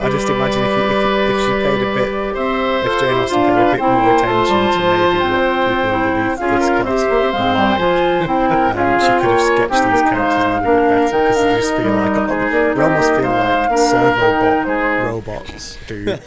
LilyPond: <<
  \new Staff \with { instrumentName = "flute" } { \time 4/4 \tempo 4 = 127 d''1~ | d''4 e''4 c''4 f''4 | g''4 a''2 g''4~ | g''4. f''4 e''4 f''8 |
g''8 gis''4 g''4 f''4 g''8 | gis''8 g''4 f''2 g''8 | f''8 dis''4. c''8 d''8 dis''4 | f''2 g''4 c''4 | }
  \new Staff \with { instrumentName = "oboe" } { \time 4/4 b'1~ | b'4 c''2~ c''8 b'8 | c''1~ | c''4. gis'8 ais'8 c''4.~ |
c''2 ais'8 gis'4 cis''8~ | cis''8 g'4 c''4 ais'4.~ | ais'2 gis'4 g'4 | c''4 ais'2 gis'4 | }
  \new Staff \with { instrumentName = "clarinet" } { \time 4/4 g'1~ | g'2 a'8 g'8 f'4 | e'4 f'2.~ | f'8 e'4 f'4 g'4 c'8~ |
c'8 f'4 e'4 f'4.~ | f'8 dis'2 d'4 dis'8 | d'8 dis'2.~ dis'8~ | dis'4 d'4 dis'2 | }
  \new Staff \with { instrumentName = "bassoon" } { \time 4/4 g1~ | g4 c'4 f'8 e'8 d'4 | c'8 ais8 a8 g8 f4 c'4~ | c'4. cis'4 c'8 ais16 c'16 gis8 |
g8 f4 c'4 cis'8 c'8 ais8~ | ais8 c'8 ais16 dis'16 gis4 ais4 dis8~ | dis4 g4 gis8 ais8 c'8 ais8 | gis4 ais4 dis4 gis4 | }
>>